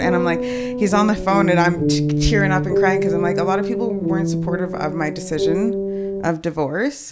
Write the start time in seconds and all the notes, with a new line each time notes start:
0.00 B3
0.90 F#3
1.29 E3
1.78 D3
2.69 G3
4.01 E3
4.45 F#3
5.36 G3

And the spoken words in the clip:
And I'm like, he's on the phone and I'm t- tearing up and crying because I'm like, a lot of people weren't supportive of my decision of divorce.